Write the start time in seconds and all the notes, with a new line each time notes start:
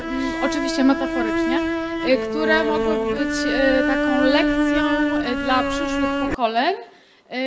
0.00 E4
2.11 A3
3.16 D4
5.24 C#4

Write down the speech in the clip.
mm, oczywiście metaforycznie, które mogłyby być taką lekcją dla przyszłych pokoleń,